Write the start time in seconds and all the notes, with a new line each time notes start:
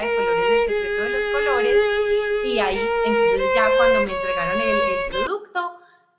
0.00 A#4
0.67 G#4
2.73 A#4
3.37 C5
4.08 C#5
5.12 C5